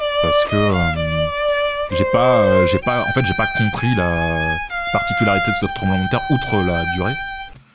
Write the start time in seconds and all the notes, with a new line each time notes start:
0.00 D5
0.48 D#5
0.72 F5
0.95 D5
1.90 C5
2.82 G5
3.76 G#5
4.69 F5
5.62 G5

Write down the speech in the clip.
parce que euh, j'ai pas, euh, j'ai pas, en fait, j'ai pas compris la particularité de ce tremblement de terre outre la durée.